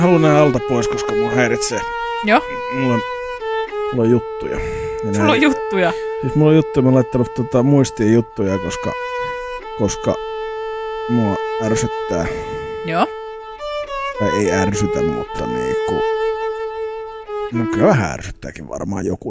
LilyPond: \new Staff \with { instrumentName = "violin" } { \time 4/4 \tempo 4 = 106 fis'4 gis'2 ais'4 | b'2 a'8 gis'8 a'4~ | a'1~ | a'2. b'4~ |
b'4 a'2.~ | a'1 | d''8 cis''8 b'8 a'8 gis'4 a'4~ | a'2~ a'8 gis'8 e'4 | }